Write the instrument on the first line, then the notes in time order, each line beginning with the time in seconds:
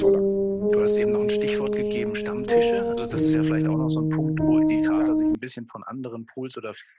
tuba
0.00 G3
0.59 G#3
2.47 A#3
3.12 D#3
4.38 D#4